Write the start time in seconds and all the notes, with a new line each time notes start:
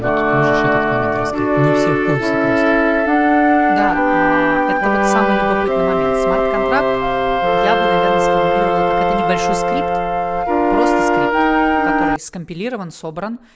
0.00 D3 A3 F#4 D5
1.31 D4 F#4 A4
2.18 C#4 E4 E5
3.05 D4 F#5
3.92 B3 G4 G5
4.80 G3 G4 B4
5.65 C4 C5 E5
6.53 C3
6.99 F5
7.41 F3 A4
10.46 D4 F4 A#4
11.31 D#4 G5
11.75 D4